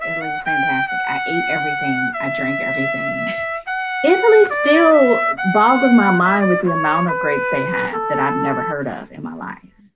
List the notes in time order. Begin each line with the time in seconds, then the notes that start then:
0.00 E5
0.21 F#5
0.45 G5
0.88 F#5
2.13 E5
3.66 F#5
4.49 D5
4.92 E5
5.37 F#5
6.24 E5
6.41 D5
6.66 C#5
7.07 B4
7.92 A4